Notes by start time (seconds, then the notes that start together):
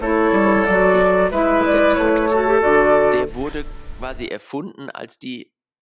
0.00 A3 E4 A4 C#5
0.31 G3
0.65 F#3 F#4 D5
1.31 G#3 E4 B4 E5
1.65 D5
1.93 A3 C#5
2.30 F#4 A4
2.47 G4
2.60 D3 F#4 D5